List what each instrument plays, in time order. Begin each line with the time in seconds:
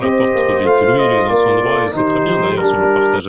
0.00 tuba C4, trombone G4, horn C5, trumpet D#5
0.35 tuba A#3
0.62 tuba A3, trombone F4, trumpet F5
0.98 trumpet D#5
1.28 tuba A#3, horn A#4, trumpet D5
1.62 horn A4
1.91 tuba D#3, trombone D#4, horn G4, trumpet C5
2.25 tuba F3
2.57 tuba G3, trombone D4, trumpet A#4